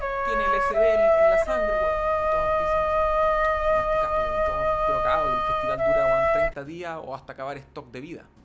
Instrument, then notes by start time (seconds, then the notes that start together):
flute
0.00 C#5
0.73 E5
1.45 D#5
5.77 E5